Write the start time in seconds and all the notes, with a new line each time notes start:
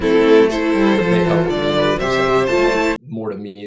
0.00 A3 C4 E4 A4
0.48 E4 A4 C5
0.73 G3
0.99 F3 F4
1.23 E3
1.48 D3 D5
1.76 B4
1.99 C3 G4 C5 E5
2.46 A3 F4 A5
2.73 E4